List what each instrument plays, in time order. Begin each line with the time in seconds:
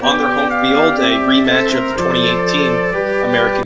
0.00 tuba B3, cello G4, flute D5, trumpet G5
0.50 trumpet F5
0.97 tuba C4, trumpet E5
1.45 cello A4, flute C5
1.72 cello A#4
1.96 tuba F3, cello A4, trumpet D5
2.92 tuba G3, cello G4, flute B4